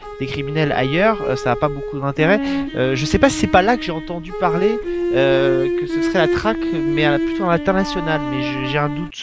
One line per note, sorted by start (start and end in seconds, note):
0.01 2.16 G#4
2.16 2.67 C#4
2.67 4.28 D#4
4.29 4.82 G#4
4.83 5.89 F4
5.89 6.14 E4
6.14 6.41 F4
6.42 7.50 E4
7.50 9.10 D4